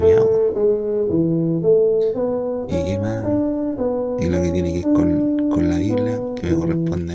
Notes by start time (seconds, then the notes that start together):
0.00 A3
0.54 G#3
1.09 E3
1.62 A3
2.14 B3
2.69 C#4
3.23 D4
3.77 B3
4.30 C#4
4.82 D4
5.89 B3
6.47 E3